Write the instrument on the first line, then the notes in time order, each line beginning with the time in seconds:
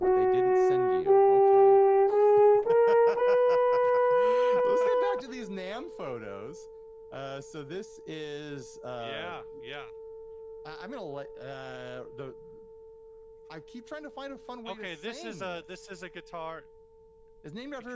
horn
0.00 F#4
1.05 G4
2.09 G#4
2.66 A#4
3.16 B4
5.24 A4